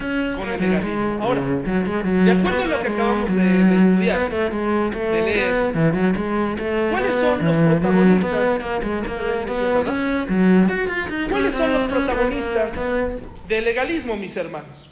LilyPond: \new Staff \with { instrumentName = "cello" } { \time 4/4 \tempo 4 = 146 cis'4 ais8 fis8 gis4 cis4 | fis8 gis8 fis4 b8 ais8 gis4 | fis2 b8 a8 gis4 | a4 b4 e8 fis8 gis4 |
a4 b4 e4 fis4 | b4 ais8 gis8 ais4 b4 | cis'4 fis4 fis'8 f'8 dis'8 cis'8 | c'4 cis'8 b8 ais4 b4 | }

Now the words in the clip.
con el legalismo. Ahora, de acuerdo a lo que acabamos de, de estudiar, de leer, ¿cuáles son los protagonistas? No se ven muy bien, ¿verdad? ¿Cuáles son los protagonistas del legalismo, mis hermanos?